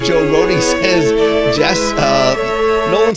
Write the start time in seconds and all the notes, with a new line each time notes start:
0.00 C#4 E4 G#4 C#5
0.39 B3
0.78 A3 A4
1.18 D5
1.55 G#3 B4 E5
1.96 D5
2.33 A3 A4 C#5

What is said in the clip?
Joe Rohde says, Jess, uh, Nolan